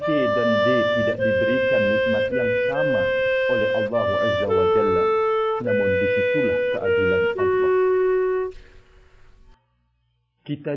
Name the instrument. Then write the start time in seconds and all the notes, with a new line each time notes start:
clarinet
0.00 D5
1.17 C5
2.31 B4
2.73 C5
3.92 D5
4.47 A4
5.64 B4
6.81 A#4
7.35 F#4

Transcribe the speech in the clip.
C dan D tidak diberikan nikmat yang sama oleh Allah Azza wa Jalla namun disitulah keadilan Allah. Kita